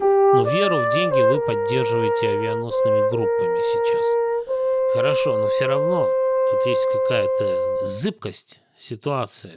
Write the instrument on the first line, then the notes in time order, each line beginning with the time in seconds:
horn
0.00 G4
0.44 D5
1.11 C5
1.33 A#4
2.69 C5
3.11 A#4
4.47 C5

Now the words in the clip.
Но веру в деньги вы поддерживаете авианосными группами сейчас. Хорошо, но все равно тут есть какая-то зыбкость ситуации.